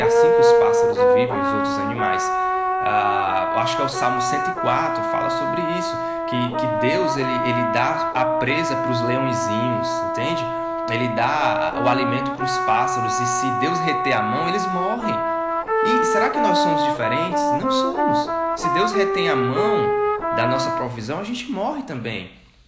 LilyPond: \new Staff \with { instrumentName = "trombone" } { \time 4/4 \tempo 4 = 92 ais4. b8 cis'4 fis'4~ | fis'4 e'4 fis'4 e'4~ | e'2 dis'4 e'4~ | e'8 dis'8 e'2.~ |
e'4. dis'8 cis'4 fis'4~ | fis'2. e'4 | a'4 d'4 e'8 d'8 c'8 d'8 | e'8 f'8 g'4 gis'4 e'4 | }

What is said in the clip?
é assim que os pássaros vivem, os outros animais. Uh, eu acho que é o Salmo 104, fala sobre isso, que, que Deus ele, ele dá a presa para os leõezinhos, entende? Ele dá o alimento para os pássaros, e se Deus reter a mão, eles morrem. E será que nós somos diferentes? Não somos. Se Deus retém a mão da nossa provisão, a gente morre também.